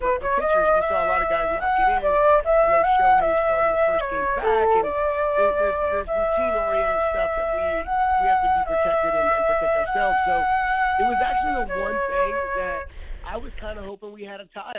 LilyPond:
\new Staff \with { instrumentName = "flute" } { \time 4/4 \tempo 4 = 149 b'8 cis''8 dis''4 e''2 | fis''4 d''4 e''4 fis''4 | e''2 cis''4 a'4 | d''2. e''4~ |
e''2.~ e''8 fis''8~ | fis''4. e''2~ e''8~ | e''8 fis''2.~ fis''8~ | fis''4 cis''2. | }